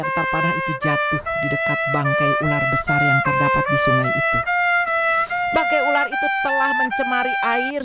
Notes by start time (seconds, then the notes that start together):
0.02 C5
0.80 D5
1.25 E5
2.03 D5
2.42 E5
2.86 F5
3.25 C5
3.65 D5
4.03 E5
4.46 F5
4.86 E5
5.29 F5
6.11 G5
6.48 A5
6.90 G5